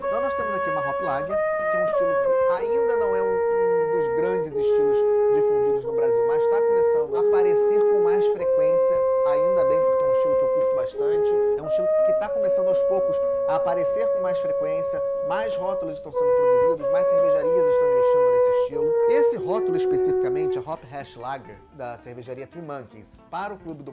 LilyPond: \new Staff \with { instrumentName = "horn" } { \time 4/4 \tempo 4 = 93 cis''2 dis''4 cis''8 c''8 | ais'2. gis'4~ | gis'4 ais'2 gis'4~ | gis'4 c''2.~ |
c''4 gis'4 dis''4 cis''4~ | cis''1~ | cis''4 b'4 cis''4 b'4~ | b'4 ais'4 fis'2 | }